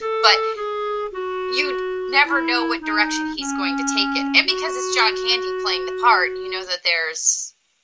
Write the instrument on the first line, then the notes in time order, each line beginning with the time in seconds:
clarinet
0.00 A4
0.55 G#4
1.11 F#4
2.24 E4
2.79 D#4
3.37 C#4
4.44 F#4